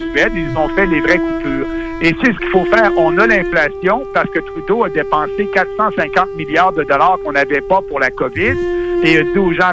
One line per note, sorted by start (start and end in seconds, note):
0.00 2.37 E4
2.39 3.58 F4
3.58 8.38 G4
8.41 9.61 F4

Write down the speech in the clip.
Suède. Ils ont fait les vraies coupures. Et c'est ce qu'il faut faire. On a l'inflation parce que Trudeau a dépensé 450 milliards de dollars qu'on n'avait pas pour la COVID et a dit aux gens,